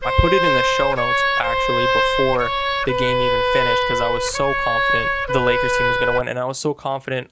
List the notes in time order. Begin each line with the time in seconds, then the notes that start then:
0.01 C5
0.96 C#5
1.42 C5
2.39 C#5
2.87 B4
4.33 C#5
5.28 B4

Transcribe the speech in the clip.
I put it in the show notes actually before the game even finished because I was so confident the Lakers team was going to win and I was so confident